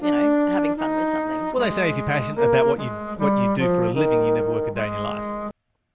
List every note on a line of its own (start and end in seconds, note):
0.00 0.76 D4
0.76 1.55 D#4
1.57 2.35 G#3
2.35 2.75 A#3
2.77 3.16 G#3
3.19 3.58 G3
3.58 3.93 F3
3.93 4.72 D#3
4.74 5.51 G#3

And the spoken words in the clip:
you know, having fun with something. Well, they say if you're passionate about what you what you do for a living, you never work a day in your life.